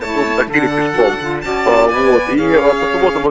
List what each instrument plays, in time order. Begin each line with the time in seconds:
0.00 cello A3, saxophone E4, oboe C#5, violin A5
0.47 cello D3, oboe A4, violin F#5
0.53 saxophone D4
0.94 cello D4, saxophone F#4
1.20 cello D3, saxophone F4
1.40 cello C#4, saxophone F#4, oboe D5, violin A5
1.88 cello B3, saxophone B4, violin G#5
2.36 cello C#4, saxophone G#4, oboe C#5, violin F5